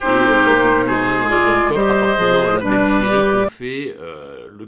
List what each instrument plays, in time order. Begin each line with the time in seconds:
0.00 bassoon C4, clarinet D#4, oboe G4, flute C5
0.44 bassoon A#3
0.86 bassoon G#3, oboe G#4
1.28 clarinet F4, flute D5
1.74 bassoon G3, clarinet G4, oboe C5, flute D#5
2.16 bassoon F3, clarinet G#4
2.59 bassoon G3, clarinet D4, oboe B4, flute D5
3.07 clarinet G4